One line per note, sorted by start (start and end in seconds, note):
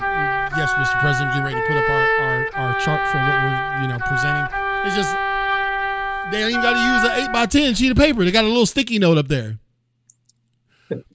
0.00 0.50 G4
0.50 1.50 F#4
1.51 2.51 A4
2.52 3.98 G4
3.98 4.48 F#4
4.50 6.50 G4
6.51 7.51 F#4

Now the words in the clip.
yes, Mr. President, get ready to put up our, our our chart for what we're you know presenting. It's just they don't even got to use an eight by ten sheet of paper. They got a little sticky note up there.